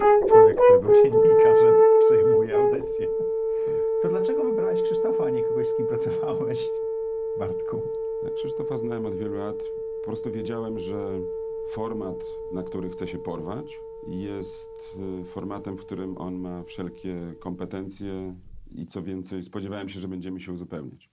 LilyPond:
\new Staff \with { instrumentName = "horn" } { \time 4/4 \tempo 4 = 108 gis'8 a'8 b'8 gis'8 a'2~ | a'8 gis'8 a'2.~ | a'1~ | a'1~ |
a'1~ | a'1~ | a'1~ | a'1 | }